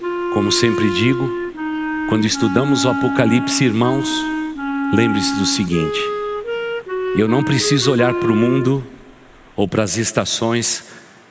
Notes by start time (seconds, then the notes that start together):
0.00 F4
1.53 D#4
2.30 C#4
3.78 D#4
4.53 C#4
5.69 G#4
6.43 A#4
6.86 F#4
7.23 D#4
7.59 G#4
7.79 F#4
7.96 F4